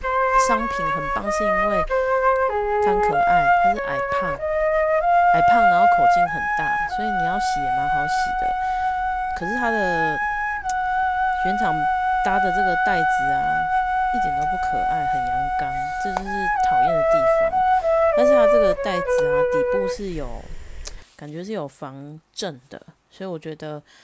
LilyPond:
\new Staff \with { instrumentName = "flute" } { \time 4/4 \tempo 4 = 96 c''4 cis''4 dis''4 c''4 | gis'4 f''4 cis''4 dis''4 | f''2 gis''4 fis''4~ | fis''2. gis''4~ |
gis''4 fis''2.~ | fis''1~ | fis''2 gis''8 fis''8 e''4 | fis''8 e''8 d''4 cis''8 b'4. | }